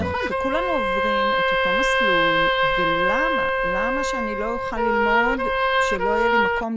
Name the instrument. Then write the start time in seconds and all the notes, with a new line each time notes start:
oboe
0.00 B4
0.30 C5
4.76 A#4
5.37 C5
5.99 A#4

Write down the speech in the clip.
נכון, וכולנו עוברים את אותו מסלול, ולמה? למה שאני לא אוכל ללמוד שלא יהיה לי מקום